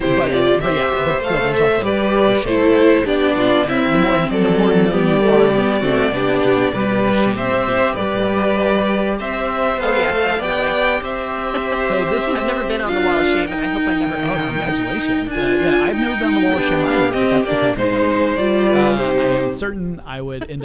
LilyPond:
<<
  \new Staff \with { instrumentName = "violin" } { \time 4/4 \tempo 4 = 98 c''8 d''8 e''4 f''8 e''8 d''4 | c''4 d''4 e''4 d''4~ | d''1 | e''4 d''2 e''4 |
f''4 g''4 e''2~ | e''4 f''4 g''2~ | g''4 gis''4 g''4. f''8 | dis''8 d''8 c''4 d''4 c''4 | }
  \new Staff \with { instrumentName = "violin" } { \time 4/4 g'4 c''2 b'4 | a'4 g'8 f'8 e'4 a'4 | g'4. fis'8 g'4 b'4 | c''4 b'2 c''4~ |
c''4 d''4 c''2~ | c''4 ais'2.~ | ais'2. g'4~ | g'4 c''4. b'8 g'4 | }
  \new Staff \with { instrumentName = "viola" } { \time 4/4 e'8 f'8 g'4 a'4 g'4 | e'4 d'4 c'2 | b8 a8 b8 c'8 d'4 g'4~ | g'1 |
a'4 g'2.~ | g'4 f'4 dis'2~ | dis'4 f'4 dis'4 d'4 | c'8 d'8 dis'4 f'4 dis'4 | }
  \new Staff \with { instrumentName = "cello" } { \time 4/4 c4 c'8 b8 a4 g4 | a4 b4 c'4 fis4 | g4. a8 b4 g4 | c'4 g2 c'4 |
b8 a8 b4 c'2~ | c'4 d'4 dis'4 dis4 | dis'4 d'4 dis'4 b4 | c'8 ais8 gis4 g4 c4 | }
>>